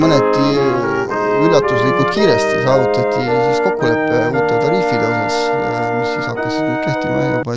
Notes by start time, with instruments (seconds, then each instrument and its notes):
0.00 tuba G#3, trombone C4, horn D#4, trumpet G#4
0.53 tuba C#3, trombone C#4, horn F4
0.81 horn G4, trumpet A#4
1.07 tuba G#3, trombone D#4, horn G#4, trumpet C5
1.61 tuba G3, trombone F4, trumpet D5
1.85 tuba F3
2.13 tuba G3, trombone D#4, horn A#4, trumpet D#5
2.69 tuba G#3, horn C5, trumpet F5
3.26 tuba A#3, trombone D4, horn A#4
3.78 tuba D#3, trombone D#4, trumpet G5
4.31 tuba A#3, trombone D4, trumpet F5
6.35 trombone D#4, tuba D#4, trumpet F#5
6.92 horn B4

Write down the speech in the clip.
mõneti äh, üllatuslikult kiiresti saavutati siis kokkulepe uute tariifide osas, äh, mis siis hakkasid nüüd kehtima juba